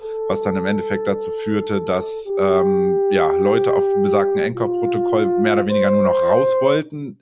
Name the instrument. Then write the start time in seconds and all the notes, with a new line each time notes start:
horn
0.00 A4
2.25 G4
4.54 F4
5.68 C5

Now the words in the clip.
was dann im Endeffekt dazu führte, dass ähm, ja Leute auf besagten Anchor-Protokoll mehr oder weniger nur noch raus wollten.